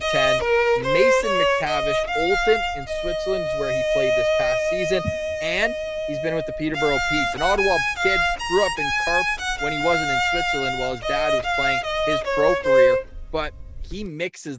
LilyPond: \new Staff \with { instrumentName = "violin" } { \time 4/4 \tempo 4 = 147 dis''4 ais'4 c''4 cis''4 | dis''4 f''2 dis''4~ | dis''1~ | dis''1~ |
dis''8 f''4. fis''8 gis''4 f''8~ | f''8 ais''4 gis''4. fis''8 f''8~ | f''2. dis''4 | f''4 dis''4 cis''4 c''4 | }